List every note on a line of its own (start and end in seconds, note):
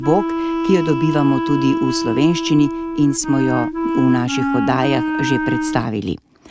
0.00 3.19 E4
3.20 3.71 D#4
3.71 4.24 E4
4.24 4.76 C#4
4.76 5.82 D#4